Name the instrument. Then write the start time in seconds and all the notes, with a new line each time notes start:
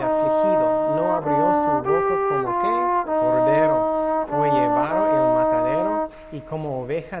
trombone
0.00 D#4
1.22 D4
1.85 G4
2.45 F4
3.06 D#4
4.28 D4
4.88 D#4